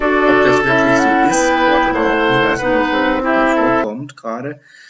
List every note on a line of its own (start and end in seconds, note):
0.00 0.64 D4
0.00 0.63 F#4
0.00 1.28 A4
0.00 0.62 D5
0.65 1.29 C#4
0.65 2.59 E4
0.65 0.98 E5
0.98 1.29 F#5
1.28 1.93 B3
1.28 1.92 B4
1.28 1.92 G5
1.92 2.57 A3
1.92 2.57 C5
1.92 3.21 F#5
2.57 2.91 B3
2.57 3.21 D#4
2.57 3.22 B4
2.91 3.84 C4
3.21 3.84 E4
3.21 3.55 G4
3.21 3.84 E5
3.55 3.84 A4